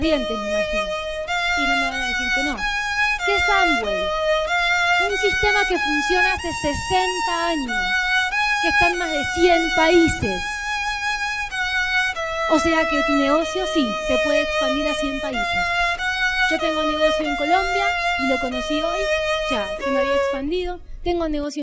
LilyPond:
\new Staff \with { instrumentName = "violin" } { \time 4/4 \tempo 4 = 94 dis''2 f''4 fis''4 | gis''4 f''4 dis''4 f''4 | fis''4 gis''4 ais''2 | fis''4 gis''4 fis''2 |
gis''2 fis''4 e''4~ | e''4 dis''2. | f''4 fis''4 dis''4 f''4~ | f''4 dis''2 cis''4 | }